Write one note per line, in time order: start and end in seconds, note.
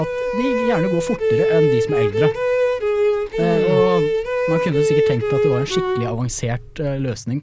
0.00 1.18 B4
1.18 1.88 A4
1.88 2.12 G#4
2.12 2.34 A4
2.34 2.80 B4
2.80 3.27 G#4
3.31 4.24 A4
4.24 4.71 B4
4.72 5.19 A4
5.20 5.67 G#4
5.70 6.17 F#4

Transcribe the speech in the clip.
at de gjerne går fortere enn de som er eldre. Eh, Mm. og man kunne sikkert tenkt at det var en skikkelig avansert eh, løsning